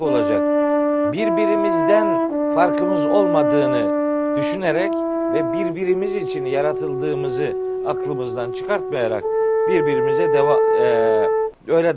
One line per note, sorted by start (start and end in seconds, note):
0.03 1.16 D4
1.16 2.30 E4
2.30 4.60 D4
4.65 5.76 E4
5.76 9.20 F#4
9.20 11.51 A4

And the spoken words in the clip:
olacak, birbirimizden farkımız olmadığını düşünerek ve birbirimiz için yaratıldığımızı aklımızdan çıkartmayarak birbirimize deva, e, öyle